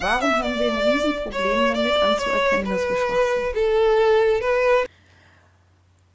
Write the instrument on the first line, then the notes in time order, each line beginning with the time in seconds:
violin
0.00 F#5
0.20 E5
0.42 D5
1.32 C#5
1.74 D5
2.18 C#5
2.65 B4
3.54 A4
4.41 B4